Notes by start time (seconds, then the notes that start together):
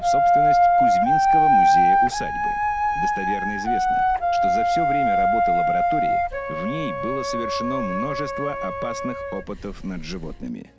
0.00 F5
1.04 G5
2.11 G#5
3.64 F#5
4.20 F5
6.31 C#5